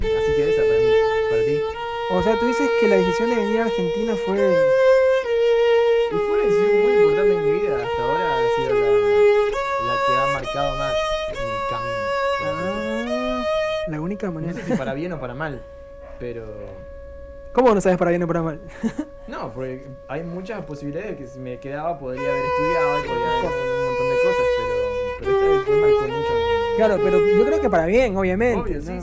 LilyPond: \new Staff \with { instrumentName = "violin" } { \time 4/4 \tempo 4 = 69 a'2 ais'2~ | ais'4 c''4 ais'4 gis'4~ | gis'4 ais'4 gis'4 cis''4 | dis''4 cis''2 dis''4 |
cis''1~ | cis''1~ | cis''4. b'4 ais'8 b'4~ | b'4 g'8 gis'8 ais'4 gis'4 | }